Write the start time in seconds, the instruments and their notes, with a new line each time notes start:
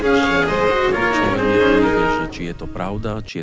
0.00 double bass C#4, cello G#4, violin G#4, oboe F5
0.22 violin C#5
0.46 double bass G#3, violin C5, oboe D#5
0.70 cello F#4
0.91 double bass A#3, cello F4, violin A#4, oboe C#5
1.12 cello D#4
1.29 double bass C4, cello C#4
1.36 cello D#4, violin G#4, oboe C5
1.59 double bass C#4
1.82 double bass D#4, oboe A#4